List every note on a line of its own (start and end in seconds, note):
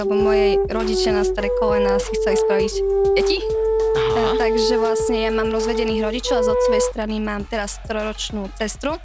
0.00 0.67 G4
0.69 1.36 F#4
1.38 2.05 B4
2.05 2.71 A4
2.71 3.38 G4
3.38 6.24 A4
6.24 6.92 B4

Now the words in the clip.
lebo moje rodičia na staré kolena si chceli spraviť deti. Aha. E, takže vlastne ja mám rozvedených rodičov a z otcovej strany mám teraz troročnú sestru